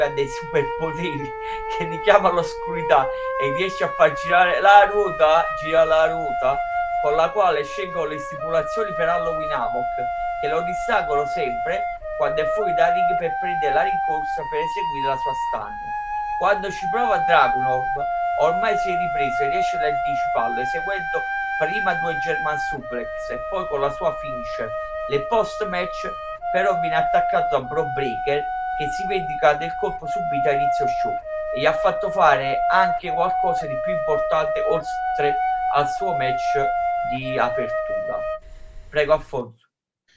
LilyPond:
\new Staff \with { instrumentName = "flute" } { \time 4/4 \tempo 4 = 50 ais'4 a'4 ais'8 c''8 cis''4 | dis''4 f''4 cis''4 dis''4 | f''2 dis''8 f''8 g''4 | ais''4 gis''4 g''4 f''4~ |
f''4 g''2 dis''4~ | dis''2 f''4 fis''4~ | fis''4 f''4 dis''4 f''8 fis''8 | dis''4 fis''4 f''4 dis''4 | }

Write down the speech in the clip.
ha dei superpoteri che richiama l'oscurità e riesce a far girare la ruota, gira la ruota con la quale scelgono le stipulazioni per Halloween Havoc che lo distraggono sempre quando è fuori da ring per prendere la rincorsa per eseguire la sua stun. Quando ci prova Dragunov, ormai si è ripreso e riesce ad anticiparlo eseguendo prima due German suplex e poi con la sua finisher. Le post match però viene attaccato da Bro Breaker che si vendica del colpo subito a inizio show e gli ha fatto fare anche qualcosa di più importante oltre al suo match di apertura. Prego, Alfonso.